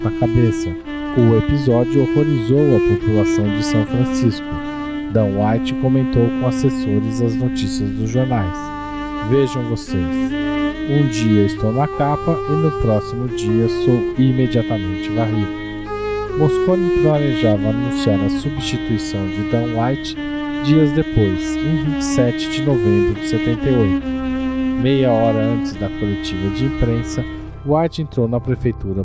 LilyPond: \new Staff \with { instrumentName = "viola" } { \time 4/4 \tempo 4 = 70 e'4 d'4 e'4 f'8 e'8 | d'8 c'8 d'4 c'2~ | c'4. d'2 c'8 | d'8 dis'4 g'2 f'8~ |
f'8 dis'2 gis'8 fis'8 f'8 | dis'8 cis'4 dis'2 d'8~ | d'8 dis'4 cis'8 dis'8 f'8 dis'8 cis'8 | c'4 cis'4 dis'2 | }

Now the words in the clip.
na cabeça. O episódio horrorizou a população de São Francisco. Dan White comentou com assessores as notícias dos jornais. Vejam vocês. Um dia estou na capa e no próximo dia sou imediatamente varrida. Moscone planejava anunciar a substituição de Dan White dias depois, em 27 de novembro de 78. Meia hora antes da coletiva de imprensa, White entrou na prefeitura